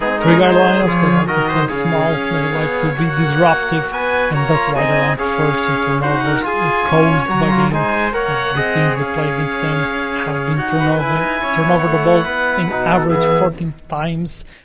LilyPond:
<<
  \new Staff \with { instrumentName = "oboe" } { \time 4/4 \tempo 4 = 142 gis'8 ais'8 c''4 cis''4 dis''4 | f''2. fis''4~ | fis''4~ fis''16 gis''4 ais''4 gis''8.~ | gis''16 f''2 fis''4 gis''8.~ |
gis''4~ gis''16 ais''4 gis''4 fis''8.~ | fis''4~ fis''16 f''2~ f''8.~ | f''4 fis''4 gis''2 | fis''2. e''4 | }
  \new Staff \with { instrumentName = "trumpet" } { \time 4/4 dis'4 gis'2 ais'8 c''8 | cis''1~ | cis''4~ cis''16 b'4 cis''4 dis''8.~ | dis''16 cis''2 c''8 ais'8 gis'8.~ |
gis'16 cis''2 c''4 cis''8.~ | cis''16 dis''4 cis''2~ cis''8.~ | cis''4. b'4. cis''4~ | cis''4 b'4. a'8 gis'4 | }
  \new Staff \with { instrumentName = "trombone" } { \time 4/4 c'8 cis'8 dis'4 f'4 fis'4 | gis'2. fis'4~ | fis'2~ fis'8. f'8 dis'8.~ | dis'16 gis'2 fis'4 f'8.~ |
f'4~ f'16 fis'8 f'8 dis'4 ais'8.~ | ais'16 gis'2.~ gis'8.~ | gis'4 fis'4 e'2~ | e'2 dis'4 b4 | }
  \new Staff \with { instrumentName = "cello" } { \time 4/4 gis2 f4 dis4 | cis4 cis'4 b4 ais4~ | ais4~ ais16 b4 ais4 c'8.~ | c'16 cis'2 dis'4 f'8.~ |
f'16 cis'4 fis4 gis4 ais8.~ | ais16 c'4 cis'2~ cis'8.~ | cis'4 dis'4 e'8 dis'8 cis'8 b8 | a4 b4 b,4 e4 | }
>>